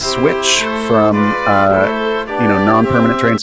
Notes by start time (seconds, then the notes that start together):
0.00 C4 E4 G4 C5
0.57 A3 A4
1.11 G#3 F4 B4 D5
1.70 A3 E4 A4 C5
2.26 B3 D4 G4 D5
2.82 C4 E5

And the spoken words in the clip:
switch from uh, you know non-permanent trains